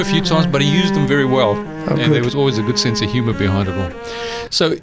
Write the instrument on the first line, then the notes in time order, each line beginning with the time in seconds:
cello
0.00 G3
0.23 F3
0.55 G3
1.10 G#3
1.65 D#3
2.24 G#3
3.32 C#4
3.65 C4
3.90 A#3